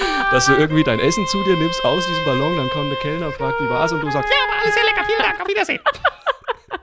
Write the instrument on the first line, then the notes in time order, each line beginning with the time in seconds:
oboe
0.00 G4
0.69 C5
3.39 A#4
4.04 G#4